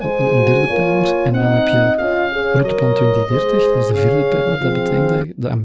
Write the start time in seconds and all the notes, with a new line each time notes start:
0.00 G#3 G#4 C5 G#5
0.36 F#4
0.66 A#3 F4 C#5
1.31 C4 D#4 D#5 F#5
1.97 C#4 F4 F5
2.31 G#4 C#5
2.62 F#3 A#4 D#5
3.28 G#3 G#4 C5
3.92 C#3 C#5 F5
4.60 F3 C4 G#4